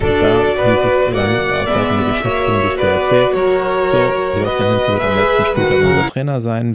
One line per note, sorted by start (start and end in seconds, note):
0.00 0.55 D4
0.00 1.66 F#4
0.00 0.55 A4
0.00 1.13 D5
0.55 1.11 B3
0.55 1.12 B4
1.12 1.67 A#3
1.12 2.23 D5
1.12 1.66 F#5
1.66 2.22 G#3
1.66 2.20 B3
1.66 2.77 E5
2.20 2.78 A#3
2.20 4.98 F#4
2.20 2.77 C#5
2.77 3.33 B3
2.77 3.33 B4
2.77 3.33 D5
3.33 4.44 F#3
3.33 4.45 A#4
3.33 4.44 C#5
4.44 5.00 B3
4.44 5.82 B4
4.44 4.98 D#5
4.98 5.55 G#3
4.98 5.54 G#4
4.98 5.54 E5
5.55 5.82 D#3
5.55 5.97 F#4
5.55 6.09 F#5
5.82 6.09 C#3
5.82 6.09 A#4
6.01 6.09 E4